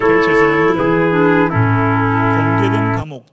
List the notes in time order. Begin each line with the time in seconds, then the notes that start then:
0.00 A3 E4 A4 C#5
0.75 E3 G#4 B4
1.11 D4
1.49 A2 C#4 E4 A4